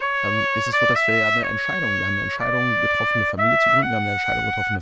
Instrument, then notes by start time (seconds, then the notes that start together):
trumpet
0.00 C#5
0.72 D5
0.95 E5
1.43 C#5
2.39 D5
3.37 E5
3.82 F#5